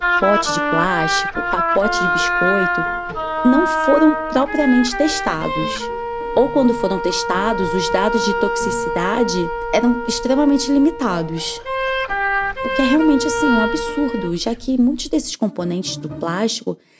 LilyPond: \new Staff \with { instrumentName = "oboe" } { \time 4/4 \tempo 4 = 134 f'8 e'8 d'4 g'4 f'8 e'8 | f'2. dis'4~ | dis'2 gis'4 g'4 | c''4 ais'2.~ |
ais'1~ | ais'1~ | ais'2 c''4 g'4 | c''4 ais'2. | }